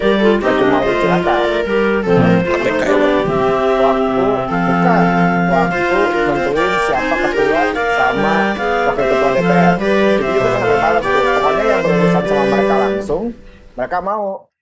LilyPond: <<
  \new Staff \with { instrumentName = "clarinet" } { \time 4/4 \tempo 4 = 147 d''4 dis''2 d''4 | ais'4 c''2 d''4 | e''2. f''4~ | f''1 |
g''4 gis''4 g''4 f''4 | g''4 f''4 e''4 f''4 | d''4 e''4 f''4 g''8 f''8 | e''4 d''2. | }
  \new Staff \with { instrumentName = "viola" } { \time 4/4 ais'8 a'8 g'4 c''4 ais'4~ | ais'4 a'8 ais'8 c''4 g'4~ | g'2. a'4~ | a'4. ais'8 c''4 ais'8 c''8 |
d''4 c''4 ais'8 c''8 d''4~ | d''2 c''2 | b'4 c''2 d''4~ | d''8 c''4. b'2 | }
  \new Staff \with { instrumentName = "clarinet" } { \time 4/4 g'8 f'8 dis'8 d'8 f'2 | g'4 c'4 f'8 dis'8 d'4 | c'1~ | c'2 f'2 |
ais'4 dis'8 f'8 g'8 gis'8 ais'4~ | ais'4 gis'4 g'4 a'4 | g'2 a'4 g'4~ | g'8 a'16 ais'16 a'4 g'2 | }
  \new Staff \with { instrumentName = "cello" } { \time 4/4 g4 c'8 ais8 a8 f8 ais8 a8 | g4 f4 a4 b4 | c'2 c4 f4~ | f2 f'8 dis'8 d'8 c'8 |
ais4 c'8 d'8 dis'4 ais4 | g4 b4 c'4 f4 | g4 c'8 b8 a4 b4 | c'4 f4 g2 | }
>>